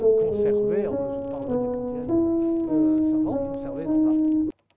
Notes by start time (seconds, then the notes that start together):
0.00 A3
0.29 G#3
0.90 C#4
1.47 B3
2.08 E4
2.67 D#4
3.30 C#4
3.85 D#4